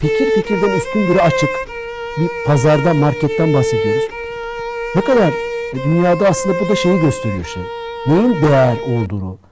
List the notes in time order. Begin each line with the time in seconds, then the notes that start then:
0.02 A4
0.44 A#4
0.83 C5
1.67 A#4
3.26 A4
4.09 A#4
5.75 C5
7.42 A#4